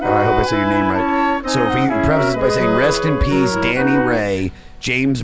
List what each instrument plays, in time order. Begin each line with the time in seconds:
0.00 bassoon D#4, clarinet F#4, oboe B4, flute F#5
0.45 clarinet E4, bassoon E4, flute G#5
0.93 bassoon C#4, oboe C#5, flute A5
1.41 bassoon C4, clarinet D#4, oboe D#5, flute G#5
1.67 flute F#5
1.87 bassoon C#4, clarinet E4, oboe G#4, flute E5
2.10 clarinet F#4, oboe A#4
2.32 bassoon G#3, clarinet G#4, oboe B4, flute D#5
2.57 bassoon F#3
2.81 bassoon E3, flute C#5
3.02 bassoon C#3
3.25 bassoon F#3, clarinet F#4, oboe A#4
3.50 clarinet E4
3.74 bassoon B2, clarinet D#4, oboe F#4, flute B4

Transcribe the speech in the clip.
Uh, I hope I said your name right. So if he prefaces by saying, "Rest in peace, Danny Ray, James